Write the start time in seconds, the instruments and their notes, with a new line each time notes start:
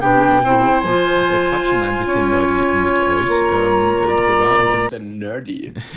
0.00 bassoon B3, clarinet D4, oboe G4, flute G5
0.43 bassoon C4, clarinet E4, oboe C5
0.80 bassoon F3, flute G#5
0.88 clarinet F4
1.64 bassoon F4
2.06 bassoon C#4, oboe C#5
3.27 bassoon A#3, flute A#5
4.07 oboe D5